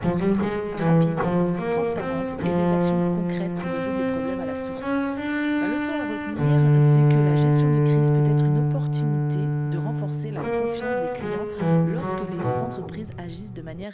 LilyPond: \new Staff \with { instrumentName = "double bass" } { \time 4/4 \tempo 4 = 150 f8 g8 gis4 e4 f4 | ais4 c'4 f2~ | f4 c'2. | cis'4 d'2. |
d1~ | d1~ | d2 ais4 b4 | gis4 e4 fis4 b,4 | }